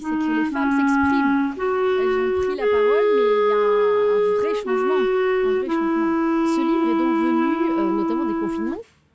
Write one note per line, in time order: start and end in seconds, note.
0.00 0.50 D#4
0.50 1.54 C#4
1.56 2.57 F#4
2.57 4.64 G#4
4.64 5.65 F#4
5.65 8.75 E4